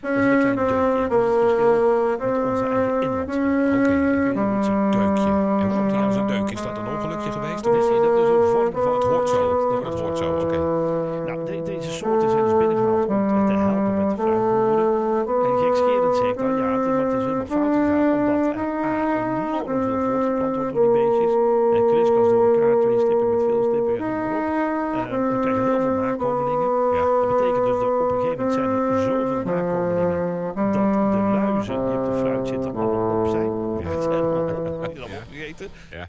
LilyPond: \new Staff \with { instrumentName = "bassoon" } { \time 4/4 \tempo 4 = 55 cis'8 c'8 ais4 c'4 cis'4 | g2 gis4 ais4 | b4 e2 a4 | g4 a4 b4 c'4 |
d'4 dis'4 c'4 ais4~ | ais2 dis'4 c'4 | b2 c'4 f4 | g4 c4 a,4 e4 | }